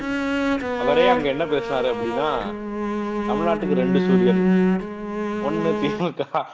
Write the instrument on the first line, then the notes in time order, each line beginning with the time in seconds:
cello
0.00 C#4
0.61 B3
1.21 A#3
2.43 G#3
3.60 F#3
4.79 G#3